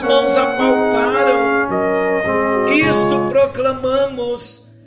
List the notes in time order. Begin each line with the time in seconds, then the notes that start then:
0.00 A#3 C#4 C#5 F#5
0.56 C4 D#4 G#4
1.12 C#4 F5
1.69 F#3 A#4 D#5
2.24 G#3 C4 G#4
2.53 F#4
2.79 C#3 G#3 F4 C#5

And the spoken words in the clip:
mãos apalparam. Isto proclamamos